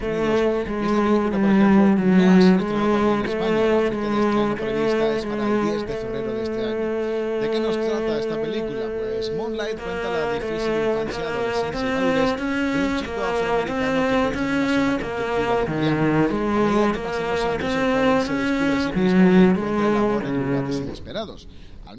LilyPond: \new Staff \with { instrumentName = "cello" } { \time 4/4 \tempo 4 = 92 a4 gis4 g4 fis4 | gis4 a4 gis4 a4 | gis4 a2.~ | a2. ais4 |
a4 ais4 c'4 cis'4 | ais4 c'4 cis'4 ais4 | dis4 gis4 ais4 c'4 | cis'4 fis4 gis4 cis4 | }